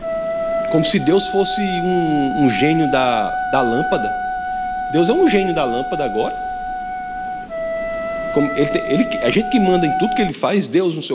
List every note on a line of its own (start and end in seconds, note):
0.00 0.94 E5
0.95 7.48 F#5
7.48 9.35 E5
9.37 10.30 F#5